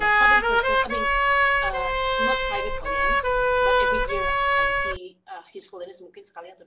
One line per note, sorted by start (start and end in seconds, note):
0.00 0.42 G#4
0.42 0.63 A#4
0.63 0.84 C5
0.89 1.72 C#5
1.72 2.80 C5
2.84 3.23 C#5
3.23 4.08 B4
4.08 4.94 C#5